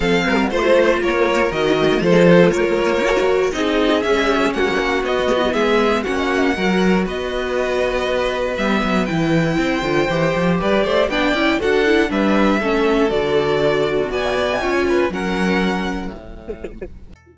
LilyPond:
<<
  \new Staff \with { instrumentName = "violin" } { \time 4/4 \tempo 4 = 119 f''4 c''4 cis''4 dis''4 | c''4 cis''2 dis''4 | e''4 fis''4 dis''4 e''4 | fis''2 dis''2~ |
dis''4 e''4 g''2~ | g''4 d''4 g''4 fis''4 | e''2 d''2 | gis''2 fis''2 | }
  \new Staff \with { instrumentName = "violin" } { \time 4/4 a'8 ais'8 c''4 ais'2 | a'4 ais'2 gis'4~ | gis'4 fis'2 gis'4 | fis'4 ais'4 b'2~ |
b'2. c''4~ | c''4 b'8 c''8 d''4 a'4 | b'4 a'2. | d''4 cis''8 b'8 ais'2 | }
  \new Staff \with { instrumentName = "viola" } { \time 4/4 c'4 f'2 fis'4 | f'2 fis'4 dis'4 | cis'2 b2 | cis'4 fis'2.~ |
fis'4 b4 e'4. f'8 | g'2 d'8 e'8 fis'8 e'8 | d'4 cis'4 fis'2~ | fis'4 f'4 cis'2 | }
  \new Staff \with { instrumentName = "cello" } { \time 4/4 f8 g8 a4 ais4 dis4 | f4 ais2 c'4 | cis'4 ais4 b4 gis4 | ais4 fis4 b2~ |
b4 g8 fis8 e4 c'8 d8 | e8 f8 g8 a8 b8 cis'8 d'4 | g4 a4 d2 | b4 cis'4 fis2 | }
>>